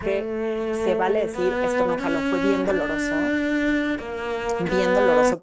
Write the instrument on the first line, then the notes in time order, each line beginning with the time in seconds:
cello
0.01 A3
1.34 B3
1.98 C#4
2.70 D4
3.98 A#3
4.69 B3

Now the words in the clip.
que se vale decir, esto no jaló, fue bien doloroso, bien doloroso